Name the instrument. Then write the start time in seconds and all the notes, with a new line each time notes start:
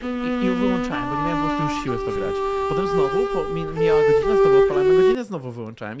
viola
0.02 B3
0.91 D4
1.86 G4
3.75 A4
4.22 G4
4.71 F#4